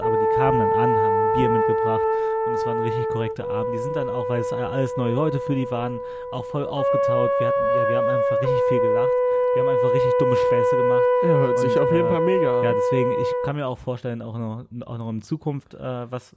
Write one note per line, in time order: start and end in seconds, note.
0.01 3.38 A4
3.38 6.76 B4
6.76 8.44 C#5
8.44 13.51 B4